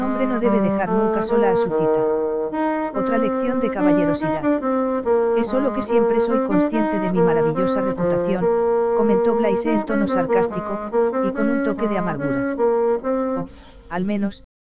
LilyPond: \new Staff \with { instrumentName = "bassoon" } { \time 4/4 \tempo 4 = 143 gis4 g4 a4 ais4 | dis2 dis'4 c'4~ | c'4 d'4 dis'8 d'8 c'4 | ais4 gis4 ais4 c'8 d'8 |
dis'4 ais4 c'4 f4 | ais2. dis'8 cis'8 | c'8 ais8 gis4 ais8 c'8 cis'4 | gis4 cis'4 ais4 c'4 | }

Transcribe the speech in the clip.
hombre no debe dejar nunca sola a su cita. Otra lección de caballerosidad. Es solo que siempre soy consciente de mi maravillosa reputación, comentó Blaise en tono sarcástico, y con un toque de amargura. O, al menos,